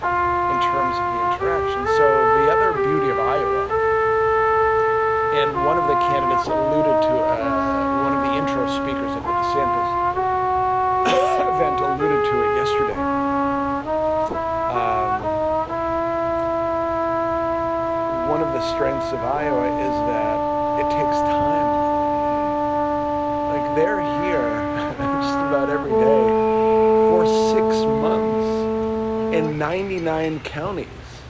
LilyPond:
\new Staff \with { instrumentName = "trombone" } { \time 4/4 \tempo 4 = 65 f'4. g'8 a'4 g'4 | a'2 f'4 dis'4 | cis'2 f'4 fis'4~ | fis'4 gis'4 cis'4 dis'8 e'8 |
fis'8 dis'8 e'2.~ | e'4 d'2.~ | d'2. cis'4 | a1 | }